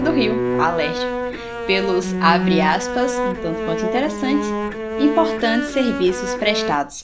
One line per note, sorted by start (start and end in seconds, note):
0.00 0.66 B2
0.66 1.33 B3
1.35 2.02 A#3
2.02 2.70 F#3
2.72 3.35 B3
3.35 4.03 A3
4.04 4.72 G#3
4.73 5.40 A3
5.41 5.71 D4
5.71 6.04 C#4
6.09 6.39 B3
6.39 6.73 A3